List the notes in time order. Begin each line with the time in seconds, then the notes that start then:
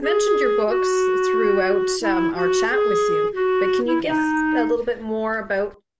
0.00 G#4
0.67 F#4
1.99 E4
2.34 F#4
2.68 G#4
3.32 F#4
3.84 E4
4.07 D#4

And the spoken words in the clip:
mentioned your books throughout um, our chat with you, but can you give yes. a little bit more about